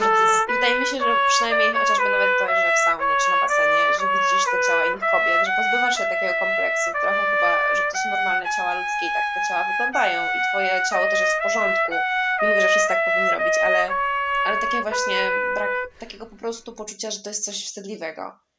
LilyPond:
\new Staff \with { instrumentName = "trumpet" } { \time 4/4 \tempo 4 = 121 a'4 b'4 cis''4 d''8 cis''8 | b'4 e''4 cis''4 d''4 | cis''4 b'4 e''4 fis''4 | e''2 d''2 |
fis''4 gis''2. | fis''2 dis''4 e''4 | fis''4 dis''4 e''4 dis''4 | cis''2 b'2 | }